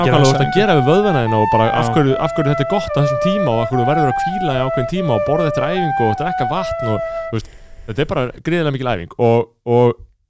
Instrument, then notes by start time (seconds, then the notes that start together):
flute
0.00 F#5
1.02 G5
1.25 A5
1.65 G5
1.83 F#5
2.07 E5
2.88 D5
3.49 E5
3.70 F#5
4.09 G5
4.30 F#5
4.50 E5
4.94 D5
5.75 G5
6.15 F#5
6.54 E5